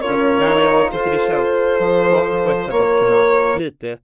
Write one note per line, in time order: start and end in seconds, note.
0.00 0.47 C#4
0.00 3.60 F4
0.00 0.90 A#4
0.00 0.90 C#5
0.47 0.92 D#4
0.91 1.79 F4
0.91 2.70 A4
0.91 2.70 C5
1.79 2.69 F3
2.70 3.60 A#3
2.70 3.60 A#4
2.70 3.59 C#5